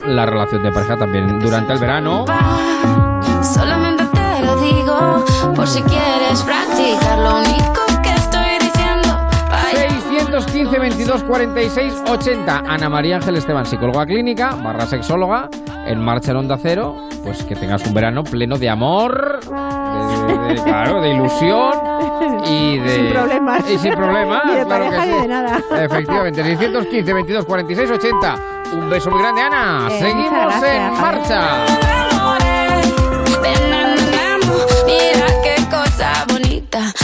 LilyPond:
\new Staff \with { instrumentName = "trombone" } { \time 4/4 \tempo 4 = 54 gis'2 cis'2 | c'4 cis'4 d'4 e'4~ | e'4 cis'2.~ | cis'8 d'2.~ d'8~ |
d'4. cis'4 d'4.~ | d'8 cis'4 d'4 a'4.~ | a'4 g'2 f'4 | d'4 c'2 b4 | }